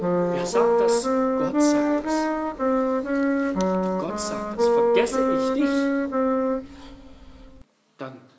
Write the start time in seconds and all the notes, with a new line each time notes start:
0.00 F3
0.51 A#3
1.01 C4
1.52 D4
2.03 D#4
2.58 C4
3.03 C#4
3.55 F#3
4.07 G#3
4.56 A#3
5.11 C4
5.57 C#4
6.11 C4